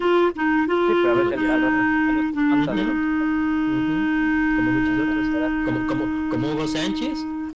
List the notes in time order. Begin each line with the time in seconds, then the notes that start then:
0.00 F4
0.35 D#4
0.67 F4
1.33 D#4
2.33 D4
2.68 D#4